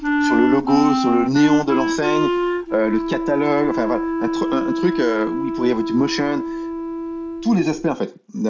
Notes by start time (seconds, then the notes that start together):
0.00 D4
0.63 C4
1.31 D4
1.65 E4
2.00 F4
2.63 E4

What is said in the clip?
sur le logo, sur le néon de l'enseigne, le catalogue, enfin voilà, un, un truc où il pourrait y avoir du motion, tous les aspects en fait,